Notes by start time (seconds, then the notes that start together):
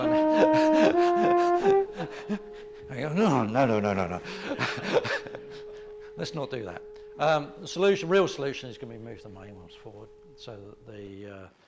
0.01 D#4
0.92 F4
1.62 G4
1.84 G#4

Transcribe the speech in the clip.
and... I go, no, no, no, no, no, no. Let's not do that. Um, the solution, real solution is going to be move the main wheels forward so that the, uh,